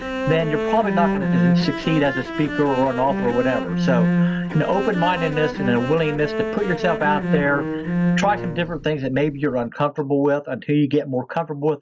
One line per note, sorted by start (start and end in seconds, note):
0.00 0.39 C4
0.39 0.81 A3
0.81 1.21 G3
1.21 1.62 F3
1.64 1.83 E4
1.83 2.04 C4
2.05 2.25 F4
2.25 2.46 E4
2.46 2.66 D4
2.66 2.86 C4
2.86 3.07 A#3
3.08 3.28 G3
3.30 3.67 C4
3.67 4.49 F3
4.53 4.72 A#3
4.72 4.93 C4
4.93 5.14 D4
5.14 5.33 C4
5.33 5.53 B3
5.56 5.76 G3
5.77 5.98 C4
5.98 6.19 A#3
6.19 6.59 A3
6.59 6.79 A#3
6.79 7.00 A3
7.03 7.22 G3
7.22 7.42 F3
7.43 7.84 D#3
7.86 8.26 F3
8.26 8.67 A#2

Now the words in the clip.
then you're probably not going to succeed as a speaker or an author or whatever. So, you know, open mindedness and a willingness to put yourself out there, try some different things that maybe you're uncomfortable with until you get more comfortable with